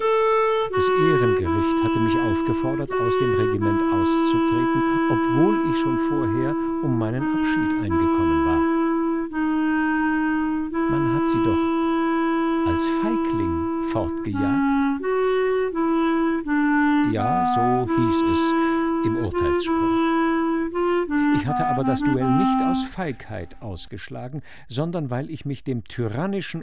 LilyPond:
\new Staff \with { instrumentName = "clarinet" } { \time 4/4 \tempo 4 = 84 a'4 fis'4 e'2 | fis'4 e'2.~ | e'2 dis'4 e'4~ | e'4 dis'2 e'4~ |
e'1 | cis'4 fis'4 e'4 d'4 | b4 e'2 f'8 e'8~ | e'4 f'8 d'8 b8 c'16 d'16 c'4 | }